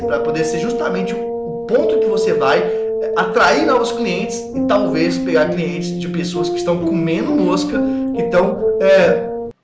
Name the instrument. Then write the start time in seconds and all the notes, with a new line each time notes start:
tuba
0.00 A#3
1.78 A3
3.61 A#3
4.53 C4
5.43 F3
6.33 F4
6.81 E4
7.25 D4
7.71 C4
8.14 A#3
8.59 A3
9.05 A#3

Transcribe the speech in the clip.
para poder ser justamente o, o ponto que você vai é, atrair novos clientes e talvez pegar clientes de pessoas que estão comendo mosca, que estão é,